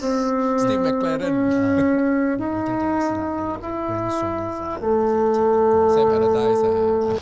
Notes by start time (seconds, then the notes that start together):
0.00 C4
1.20 C#4
2.38 D#4
3.62 E4
4.80 A3